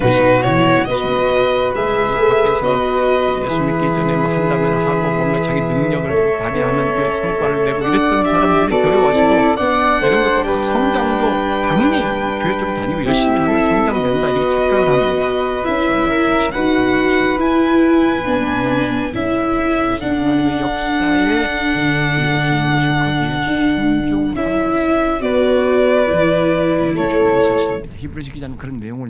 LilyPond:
<<
  \new Staff \with { instrumentName = "violin" } { \time 4/4 \tempo 4 = 69 b'8 cis''8 dis''4 e''4 dis''4 | e''1~ | e''4 fis''8 e''8 d''4 fis''4 | g''2. e''4 |
dis''2 e''4 fis''4 | gis''2 e''4 fis''4~ | fis''1 | e''4 d''2 cis''4 | }
  \new Staff \with { instrumentName = "flute" } { \time 4/4 fis'4 b'2.~ | b'2. cis''4~ | cis''4 d''4 a'4 d''8 c''8 | b'2. g'8 a'8 |
b'2~ b'8 ais'8 b'4~ | b'2 a'2~ | a'1~ | a'4 b'2 a'4 | }
  \new Staff \with { instrumentName = "viola" } { \time 4/4 dis'8 e'8 fis'4 gis'4 fis'4 | gis'2. a'4~ | a'4. g'8 fis'8 e'8 d'4~ | d'2. e'4 |
fis'2 e'4 fis'4 | e'4 d'4 e'4 d'4~ | d'1 | e'4 fis'4 e'2 | }
  \new Staff \with { instrumentName = "tuba" } { \time 4/4 b,4 b4 gis8 a8 b4 | e2. a8 b8 | cis'8 a8 d'4 b8 c'8 b8 a8 | g2. c'4 |
b2 cis'4 dis'4 | e'4 b4 cis'4 d'4~ | d'4 d2 d'4 | cis'4 b4 e4 a4 | }
>>